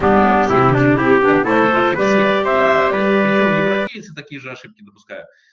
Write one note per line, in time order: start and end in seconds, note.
0.00 0.48 G3
0.00 0.49 B3
0.00 0.49 D4
0.00 1.47 G4
0.49 0.97 C3
0.49 0.73 C4
0.49 0.73 E4
0.73 0.97 D4
0.73 0.95 D4
0.95 1.22 C4
0.95 1.19 E4
0.95 1.44 G4
1.21 1.45 B3
1.21 1.43 D4
1.43 1.93 A3
1.43 1.67 E4
1.43 1.93 A4
1.43 1.96 C5
1.71 1.95 F4
1.94 2.44 G3
1.94 3.87 G4
1.94 2.43 B4
1.94 2.45 D5
2.44 2.90 C4
2.44 2.92 C5
2.44 2.91 E5
2.90 3.87 G3
2.90 3.87 B4
2.90 3.87 D5